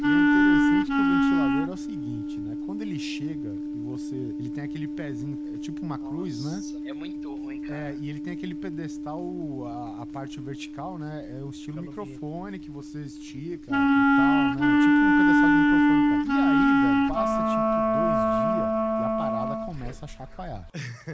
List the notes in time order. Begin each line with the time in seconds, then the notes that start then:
0.00 D4
0.86 C#4
1.67 D4
13.69 C#4
14.58 D4
16.26 C#4
17.12 A3